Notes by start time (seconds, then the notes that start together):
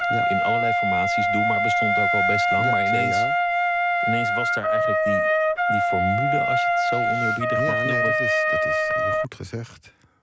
0.00 F5
4.62 D#5
5.56 F5
7.40 D#5